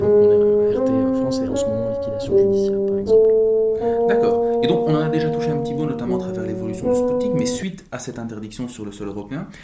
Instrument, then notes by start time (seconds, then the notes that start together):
tuba
0.00 G#3
0.74 C4
1.51 C#4
2.30 G3
3.07 A3
3.80 A#3
6.06 F#3
6.84 B3